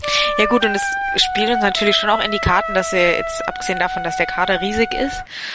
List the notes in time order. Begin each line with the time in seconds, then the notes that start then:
0.02 D5
0.60 G5
1.18 F#5
1.74 E5
3.49 F#5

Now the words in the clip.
Ja gut, und es spielt uns natürlich schon auch in die Karten, dass wir jetzt, abgesehen davon, dass der Kader riesig ist,